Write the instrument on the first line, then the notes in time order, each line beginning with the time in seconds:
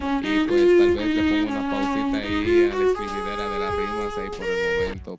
viola
0.00 C#4
0.23 D#4
0.48 F4
0.99 D#4
1.46 C#4
2.24 D#4
2.45 F4
2.72 F#4
2.94 G#4
4.41 A#4